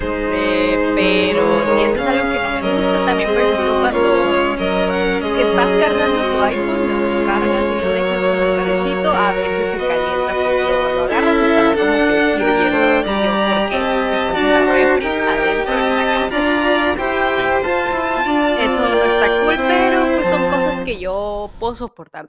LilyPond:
<<
  \new Staff \with { instrumentName = "violin" } { \time 4/4 \tempo 4 = 92 c''2 cis''4 f''4 | dis''2 cis''4 dis''8 fis''8 | dis''2 cis''2~ | cis''2. dis''4~ |
dis''4 e''4 fis''4 g''4 | ais''4 a''2 g''4 | a''4 ais''4 g''4 a''4~ | a''4 g''2 a''4 | }
  \new Staff \with { instrumentName = "violin" } { \time 4/4 gis'1 | ais'4 gis'8 fis'8 f'4 ais'4 | gis'4. fis'8 f'2 | fis'2 ais'4 b'4~ |
b'4 a'2 ais'8 c''8 | d''4 dis''4 d''8 c''8 ais'4 | dis''4 d''4 c''2 | d''2 c''2 | }
  \new Staff \with { instrumentName = "cello" } { \time 4/4 dis'2 gis4 cis'4~ | cis'4 c'4 cis'2~ | cis'4 c'4 gis2 | ais2 fis'2~ |
fis'4 e'4 d'2 | g'2 fis'4 g'4~ | g'4 f'4 g'4 f'4~ | f'2 e'4 c'4 | }
  \new Staff \with { instrumentName = "bassoon" } { \time 4/4 gis4. fis8 e8 dis8 cis4 | fis4 gis4 ais8 gis8 fis4 | gis8 fis8 gis4 cis2 | fis2. b4~ |
b4 cis'4 d'4 ais8 a8 | g4 c'4 d'4 dis'4 | c'4 d'4 e'4 f'8 e'8 | d'8 c'8 ais4 c'4 f4 | }
>>